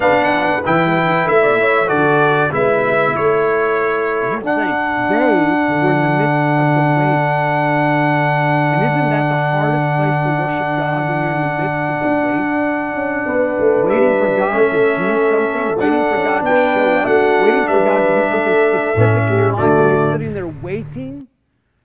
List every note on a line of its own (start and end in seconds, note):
0.00 0.62 B3
0.00 0.61 D4
0.00 1.41 B4
0.00 0.63 F#5
0.64 1.27 E3
0.64 1.86 E4
0.64 1.28 G5
1.27 1.90 A3
1.27 1.88 E5
1.41 1.56 D5
1.60 1.88 C#5
1.86 2.51 D3
1.86 2.49 F#4
1.86 2.51 A4
1.86 2.51 D5
2.51 3.14 G#3
2.51 4.41 E4
2.51 3.15 B4
2.51 3.16 E5
3.15 4.43 A3
3.15 13.26 A4
3.15 4.42 C#5
4.43 5.68 D4
4.43 14.50 D4
4.43 13.88 F#5
5.68 11.99 D3
12.01 12.93 D4
12.93 13.25 C#4
13.26 13.57 B3
13.26 14.52 B4
13.59 13.91 A3
13.88 14.52 G3
13.88 15.78 E5
14.50 15.78 A3
14.50 15.76 C#4
14.50 16.44 A4
15.79 18.95 D4
15.79 16.10 D4
15.79 16.42 F#5
16.10 16.41 C#4
16.41 17.04 B3
16.41 17.04 B4
16.41 17.06 G5
17.04 17.68 A3
17.04 17.67 F#4
17.04 17.67 F#5
17.67 18.30 G3
17.67 18.31 B4
17.67 19.57 E5
18.30 18.93 A3
18.30 19.25 A4
18.95 19.58 A2
18.95 19.57 C#4
19.28 19.57 G4
19.57 20.21 D3
19.57 20.20 A3
19.57 20.20 F#4
19.57 20.20 D5